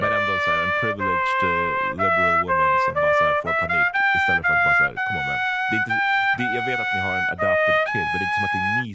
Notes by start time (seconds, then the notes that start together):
0.00 D5
0.99 C5
1.98 E5
2.47 C5
2.94 D5
3.45 E5
3.68 F5
3.93 G5
4.42 F5
4.96 F#5
5.89 G5
6.38 F#5
7.38 D#5
7.85 G#5